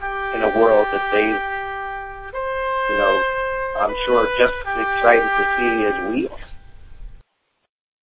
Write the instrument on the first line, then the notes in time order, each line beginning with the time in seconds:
oboe
0.00 G4
2.33 C5
3.87 B4
4.64 G4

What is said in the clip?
in a world that they you know, I'm sure just as excited to see as we are.